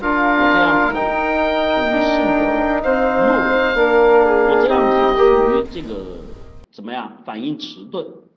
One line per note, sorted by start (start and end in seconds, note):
0.00 0.92 D4
0.00 0.94 F4
0.00 2.83 A#4
0.00 0.94 F5
0.92 1.86 D#4
0.92 3.75 D#4
0.92 2.81 G5
1.90 2.83 D4
2.83 3.74 C4
2.83 3.77 C5
2.83 4.69 F5
3.74 4.67 A#3
3.74 4.67 D4
3.74 4.25 A#4
4.25 4.69 G#4
4.67 5.15 C4
4.67 5.14 D#4
4.67 5.63 G4
4.67 5.63 D#5
5.16 5.63 A#3
5.16 5.64 G4